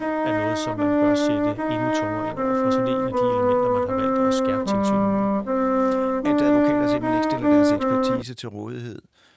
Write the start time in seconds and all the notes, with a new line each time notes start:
0.00 D#4
0.76 D4
1.57 D#4
2.35 C4
3.11 B3
3.87 C4
4.65 G3
5.45 C4
6.22 D4
7.01 D#4
7.41 D4
7.79 C4